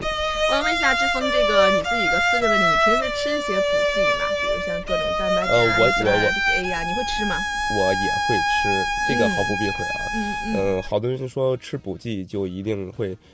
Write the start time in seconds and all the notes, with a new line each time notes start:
0.02 D#5
0.61 F5
1.20 D5
1.84 F5
2.41 E5
3.01 D5
4.87 D#5
5.43 F5
6.05 G5
6.63 G#5